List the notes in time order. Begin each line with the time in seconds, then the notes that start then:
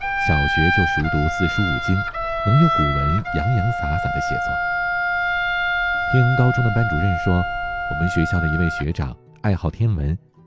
0.00 G5
1.03 F5
2.13 E5
3.24 F5